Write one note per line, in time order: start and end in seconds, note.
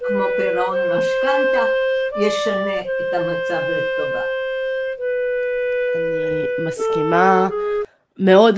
0.00 0.70 B4
0.70 2.11 C5
2.11 2.82 D5
2.84 4.98 C5
4.98 6.76 B4
6.76 7.48 A4
7.48 7.84 G#4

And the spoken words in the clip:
כמו פירעון משכנתה, ישנה את המצב לטובה. אני מסכימה מאוד